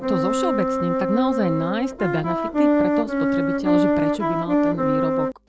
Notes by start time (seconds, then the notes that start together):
0.00 C4
1.98 F4
2.23 E4
2.53 D4
3.06 C#4
3.62 D4
4.19 E4
4.47 D4
4.76 C4